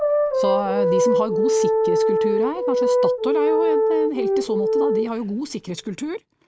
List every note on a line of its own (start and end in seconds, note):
0.00 0.31 D5
0.31 0.63 C5
0.65 1.26 B4
1.26 2.54 A4
2.54 3.17 B4
3.17 4.13 A4
4.14 4.46 G4
4.47 5.11 A4